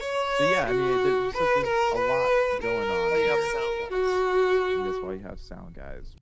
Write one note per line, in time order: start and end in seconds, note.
0.00 0.65 C#5
0.67 1.32 F#4
1.33 1.63 B4
1.63 1.95 A#4
1.95 2.59 B4
2.61 3.89 A#4
3.89 5.18 F#4